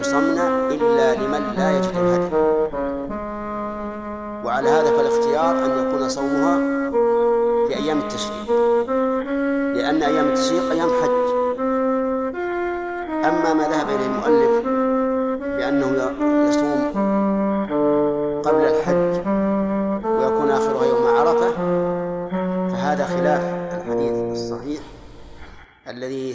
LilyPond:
\new Staff \with { instrumentName = "bassoon" } { \time 4/4 \tempo 4 = 78 cis'8 c'8 ais8 gis8 fis8 f8 dis8 cis8 | gis2 ais4 c'4 | cis'4 ais4 gis4 ais8 c'8 | cis'4 c'4 b4 c'4 |
f'4 dis'4 gis8 ais8 c'4 | cis'4 d'4 g4 d4 | dis8 f8 g4 a4 ais4 | f4 fis4 f4 ais,4 | }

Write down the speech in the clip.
يصمن إلا لمن لا يجد الهدي. وعلى هذا فالاختيار أن يكون صومها في أيام التشريق. لأن أيام التشريق أيام حج. أما ما ذهب إليه المؤلف بأنه يصوم قبل الحج ويكون آخرها يوم عرفة فهذا خلاف الحديث الصحيح الذي